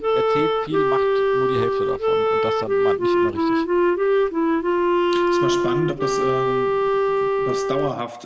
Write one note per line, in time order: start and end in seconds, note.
0.00 0.66 A4
0.71 1.99 G4
1.99 2.65 A4
2.66 2.97 G4
2.97 3.30 F4
3.32 3.65 E4
3.65 3.96 F4
3.96 4.29 G4
4.30 4.62 E4
4.62 5.93 F4
5.97 7.92 G4